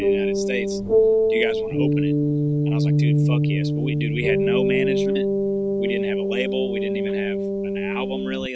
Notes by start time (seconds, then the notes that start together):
0.00 G3
0.88 A3
1.70 D3
4.22 G3